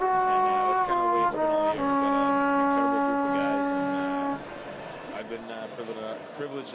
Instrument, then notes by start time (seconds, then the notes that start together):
trombone
0.00 F#4
0.88 F4
1.34 D#4
1.76 C#4